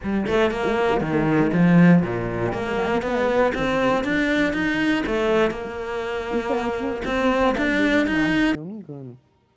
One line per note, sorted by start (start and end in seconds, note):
0.03 0.27 G3
0.27 0.50 A3
0.50 1.01 A#3
1.01 1.51 D#3
1.52 2.02 F3
2.02 2.52 A#2
2.52 3.01 A#3
3.01 3.52 B3
3.54 4.04 C4
4.04 4.53 D4
4.53 5.03 D#4
5.06 5.50 A3
5.50 7.02 A#3
7.04 7.55 C4
7.57 8.06 D4
8.06 8.55 D#4